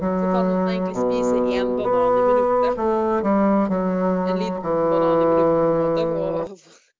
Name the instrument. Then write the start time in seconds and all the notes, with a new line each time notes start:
bassoon
0.00 F#3
0.92 B2
1.82 B3
2.76 A3
3.22 G3
3.68 F#3
4.62 E3